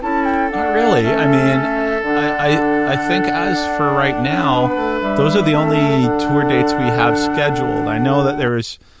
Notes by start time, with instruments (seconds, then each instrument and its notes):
0.00 bassoon C#4, clarinet E4, oboe A4, flute A5
0.24 flute G5
0.50 bassoon D4, clarinet D4, flute F#5
0.99 bassoon A3, clarinet C#4, flute E5
2.01 bassoon D3, clarinet D4, flute F#5
3.52 bassoon D4
4.26 bassoon C#4
4.51 bassoon B3, oboe B4
4.76 bassoon A3
5.01 bassoon G3, flute E5
5.51 bassoon A3, clarinet C#4, oboe A4
5.98 bassoon D3, clarinet D4, flute F#5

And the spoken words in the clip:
Not really. I mean, uh, I, I I think as for right now, those are the only tour dates we have scheduled. I know that there is